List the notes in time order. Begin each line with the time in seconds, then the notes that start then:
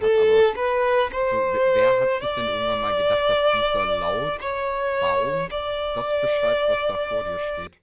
0.00 A4
0.56 B4
1.12 C5
2.20 D5
4.40 C#5
5.50 D5